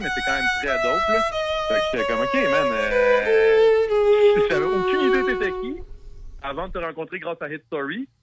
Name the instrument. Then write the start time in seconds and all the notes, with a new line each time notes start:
violin
0.00 F#5
0.67 E5
1.31 D#5
1.96 C#5
2.90 B4
3.25 A4
3.88 G#4
4.50 F#4